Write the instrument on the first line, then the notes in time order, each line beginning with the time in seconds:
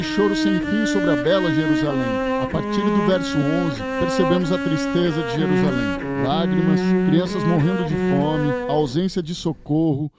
cello
0.00 D#4
0.63 D4
1.27 D#4
1.86 C4
2.51 G#3
3.12 C#4
3.78 C4
4.41 C#4
5.07 A#3
5.39 F#3
5.68 C#4
6.02 C#3
6.29 F#3
7.28 G#3
7.61 A#3
7.89 F#3
8.21 B3